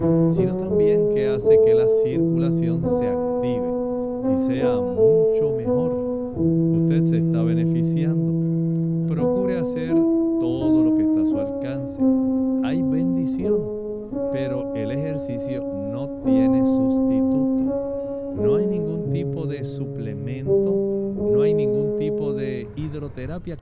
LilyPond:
\new Staff \with { instrumentName = "tuba" } { \time 4/4 \tempo 4 = 85 e8 fis8 gis4 a4 e4 | b2 c'8 b8 a4 | b4 e2.~ | e4 b4 e'4 dis'4 |
cis'4 c'2 gis4 | cis'2. c'4~ | c'4 cis'4 gis4 cis4~ | cis4 g4 gis2 | }